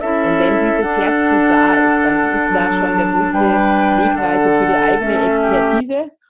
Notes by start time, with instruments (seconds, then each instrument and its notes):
0.00 bassoon C#4, clarinet E4, oboe A4, flute E5
0.81 bassoon D4, clarinet D4, flute F#5
2.49 bassoon F#3, flute A5
3.32 bassoon G3, oboe B4, flute G5
4.14 bassoon D3, oboe A4, flute F#5
4.99 bassoon A3, clarinet C#4, flute E5
5.41 oboe G4